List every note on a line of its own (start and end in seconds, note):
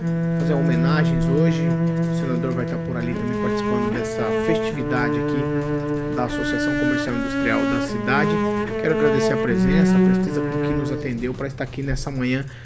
0.00 3.13 E3
3.13 3.92 G#3
3.97 4.73 A3
4.73 6.29 D3
6.29 7.08 D4
7.09 7.88 C#4
7.88 8.67 G#3
8.68 9.47 A3
9.49 10.26 F#3
10.26 11.05 D3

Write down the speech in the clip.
fazer homenagens hoje. Senador vai estar por ali também participando dessa festividade aqui da Associação Comercial Industrial da cidade. Quero agradecer a presença, a presteza com que nos atendeu para estar aqui nessa manhã